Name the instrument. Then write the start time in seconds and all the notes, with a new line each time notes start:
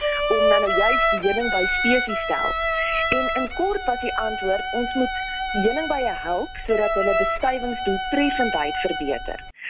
violin
0.00 D5
0.66 E5
1.22 G5
1.40 F#5
2.08 E5
3.50 F#5
6.68 E5
7.41 F#5